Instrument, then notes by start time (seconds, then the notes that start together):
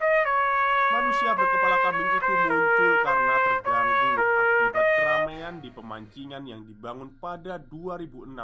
trumpet
0.00 D#5
0.25 C#5
1.37 C5
1.91 C#5
2.21 C5
2.49 A#4
3.06 C5
3.64 C#5
4.16 A#4
4.74 D#5